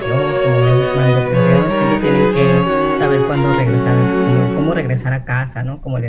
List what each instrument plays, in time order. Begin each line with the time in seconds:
0.00 cello A#3, viola F#4, violin C#5
0.61 violin D#5
0.69 cello B3
0.98 violin B4
1.31 cello F3, viola G#4, violin C#5
1.67 cello G3, viola D#4, violin A#4
2.00 cello F#3, violin G#4 B4
2.32 cello F3, viola C#4, violin C#5
2.65 cello D#3, violin F#4
2.99 cello C#3, violin G#4
3.32 violin F4 A#4
3.63 cello F#3, viola A3, violin C#4 F#4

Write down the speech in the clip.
que, oh, como los mandalorianos siempre tienen que saber cuándo regresar, como, cómo regresar a casa, ¿no? Como le